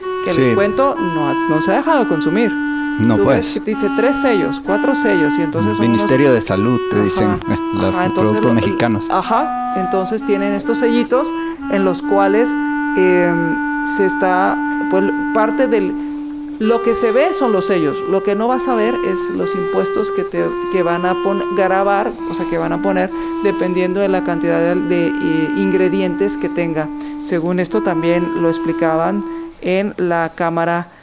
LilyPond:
\new Staff \with { instrumentName = "clarinet" } { \time 4/4 \tempo 4 = 65 fis'4 e'4 d'2 | cis'4 d'4 e'4 fis'4 | e'2 b4 cis'8 d'8 | e'8 cis'8 d'2.~ |
d'2 g'2 | f'4 g'4 f'2 | e'8 d'8 e'4 d'2~ | d'2 e'2 | }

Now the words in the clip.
que Sí. les cuento, no, se ha dejado de consumir. No, Tú pues. ves dice tres sellos, cuatro sellos, y entonces son unos- Ministerio de Salud, te dicen los ajá, productos lo- mexicanos. Ajá, entonces tienen estos sellitos en los cuales eh, se está, pues parte del, lo que se ve son los sellos, lo que no vas a ver es los impuestos que te que van a pon- grabar, o sea, que van a poner dependiendo de la cantidad de, de, eh, ingredientes que tenga. Según esto también lo explicaban en la Cámara